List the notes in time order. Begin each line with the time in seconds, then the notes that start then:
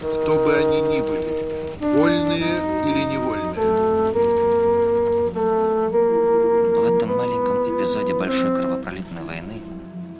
0.00 D#3
1.80 D4
2.38 D#4
3.55 A3
4.13 A#3
5.34 A3
5.91 A#3
7.06 B3
8.25 C4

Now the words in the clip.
кто бы они ни были, вольные или невольные. В этом маленьком эпизоде большой кровопролитной войны,